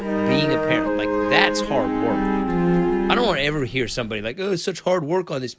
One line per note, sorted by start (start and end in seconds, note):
0.00 0.41 G3
0.00 1.67 D#4
0.00 0.82 A#4
0.00 0.85 D#5
0.42 0.83 D#3
0.83 2.06 G#3
0.83 1.66 G#4
0.83 1.67 C5
1.66 3.32 C4
1.66 2.47 D#4
1.66 3.32 G#4
2.07 2.46 G3
2.46 2.87 F3
2.46 3.29 F4
2.88 3.29 G3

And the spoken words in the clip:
being a parent. Like that's hard work. I don't want to ever hear somebody like, "Oh, it's such hard work on this